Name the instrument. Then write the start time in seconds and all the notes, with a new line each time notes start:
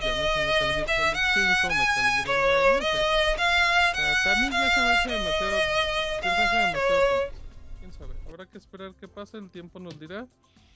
violin
0.00 D#5
0.87 E5
1.13 F#5
1.69 G#5
2.26 C#5
2.80 D#5
3.37 F5
3.93 F#5
4.51 F5
5.08 D#5
6.22 F5
6.74 C#5